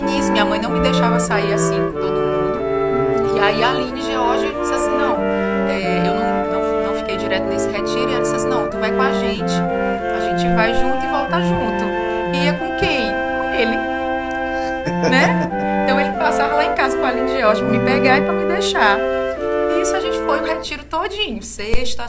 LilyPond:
<<
  \new Staff \with { instrumentName = "flute" } { \time 4/4 \tempo 4 = 93 a'4 d''4 cis''4 d''4 | e''4 d''4 cis''4 d''4 | e''4 f''4 e''2 | d''4. e''4 f''4.~ |
f''8 g''4 a''2 g''8~ | g''2. a''4 | g''4 f''4 e''4 d''4~ | d''4 e''4 d''4 c''4 | }
  \new Staff \with { instrumentName = "clarinet" } { \time 4/4 e'4 a'4 g'4 a'4~ | a'2~ a'8 g'8 f'4 | ais'4 a'2~ a'8 g'8 | f'4. g'4 a'8 ais'8 c''8~ |
c''1~ | c''1 | b'4 a'4 g'8 a'8 b'4~ | b'4 c''4 a'2 | }
  \new Staff \with { instrumentName = "horn" } { \time 4/4 cis'4 d'4 e'4 fis'4 | g'4. fis'8 e'4 d'4~ | d'8 cis'8 d'2 cis'4 | a4. ais4 c'4 f'8~ |
f'4 e'8 f'2 e'8~ | e'2. f'8 e'8 | d'4 c'8 d'8 e'8 fis'8 g'4~ | g'2 f'4 e'4 | }
  \new Staff \with { instrumentName = "cello" } { \time 4/4 g4 f4 e4 d4 | cis4 d4 a4 ais8 a8 | g4 f8 g8 a4 a,4 | d4. g4 f8 g8 a8 |
f8 c'4 f8 g8 a8 f8 c'8~ | c'2. f4 | g4 a8 b8 c'4 g4~ | g4 c'4 d'4 a4 | }
>>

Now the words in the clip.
nisso, minha mãe não me deixava sair assim com todo mundo. Uhum. E aí a Aline George disse assim, não, é, eu não, não, não fiquei direto nesse retiro. E ela disse assim, não, tu vai com a gente. A gente vai junto e volta junto. E ia com quem? Com ele. né? Então ele passava lá em casa com a George pra me Uhum. pegar e pra me deixar. E isso a gente foi o retiro todinho. Sexta,